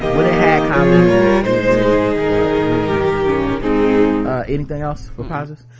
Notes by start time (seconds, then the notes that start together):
0.00 D#3 A#3 G4 D#5
0.71 F3 F4 G#4 C#5
1.08 G3 A#4
1.42 G#3 D#4 C5
1.82 G#4
2.16 D#3 A#4
2.87 G4
3.25 C#4
3.61 G#2 C4 D#4 G#4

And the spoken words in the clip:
when it had comedy in it it really well it really made me laugh. Uh anything else for mm positive